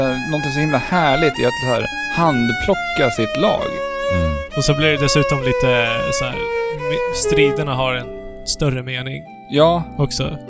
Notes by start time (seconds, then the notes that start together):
0.00 G#5
0.92 F5
1.33 A#5
1.79 G#5
2.25 F#5
2.72 F5
3.15 D#5
3.59 C#5
4.51 D#5
4.96 C#5
5.41 B4
5.84 C#5
6.31 A#4
6.78 B4
7.22 G#4